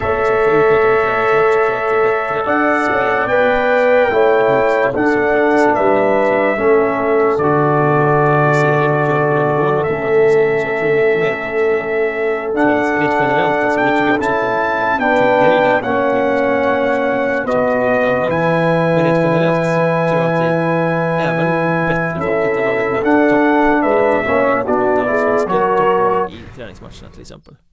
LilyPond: <<
  \new Staff \with { instrumentName = "trumpet" } { \time 4/4 \tempo 4 = 73 e''2. fis''4 | g''2 fis''4 e''4~ | e''4 d''2. | e''2.~ e''16 fis''8.~ |
fis''8. g''8 a''4 g''4 fis''8.~ | fis''4~ fis''16 dis''4 gis''4.~ gis''16~ | gis''2. e''4 | fis''4 e''4 d''4 cis''4 | }
  \new Staff \with { instrumentName = "horn" } { \time 4/4 cis''2. d''4~ | d''4 cis''4 a'4 b'4 | a'1~ | a'1~ |
a'2~ a'16 b'4 cis''8.~ | cis''4~ cis''16 b'2~ b'8.~ | b'2. a'4~ | a'4 b'8 cis''8 fis'8 gis'8 ais'4 | }
  \new Staff \with { instrumentName = "trombone" } { \time 4/4 a'1 | b'4 e'4 d'2 | cis'4 fis'2. | cis'2.~ cis'16 d'8.~ |
d'4~ d'16 e'4 d'4 cis'8.~ | cis'4~ cis'16 fis'4 e'4.~ e'16~ | e'1 | d'4. cis'8 d'8 e'8 fis'4 | }
  \new Staff \with { instrumentName = "tuba" } { \time 4/4 a2. d'8 cis'8 | b4 a4 d'4 g4 | a4 d2. | a2.~ a16 d'8.~ |
d'4~ d'16 cis'4 b4 ais8.~ | ais4~ ais16 b4 e4.~ e16~ | e2. cis'4 | d'4 gis8 ais8 b4 fis4 | }
>>